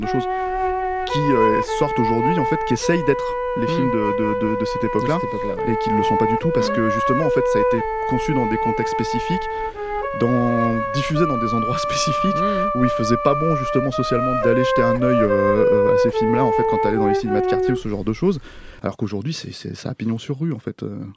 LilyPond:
\new Staff \with { instrumentName = "flute" } { \time 4/4 \tempo 4 = 108 fis'2 b'4 a'4~ | a'4 b'2.~ | b'2 a'4. b'8 | cis''4 b'4 a'2~ |
a'4. gis'8 cis''2 | d''1~ | d''4 dis''4 c''4 d''8 c''8 | b'4 a'4. g'8 fis'4 | }